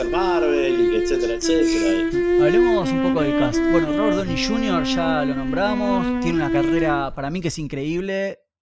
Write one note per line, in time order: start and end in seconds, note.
0.00 1.41 F4
1.41 2.11 E4
2.11 2.81 F4
2.81 3.16 C4
3.18 3.52 D4
3.52 3.86 E4
3.86 4.22 D4
4.25 5.62 C4
5.62 6.33 B3
6.33 7.04 E4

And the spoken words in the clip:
hacer Marvel y que etcétera, etcétera. Hablemos un poco del cast. Bueno, Robert Downey Jr. ya lo nombramos. Tiene una carrera para mí que es increíble.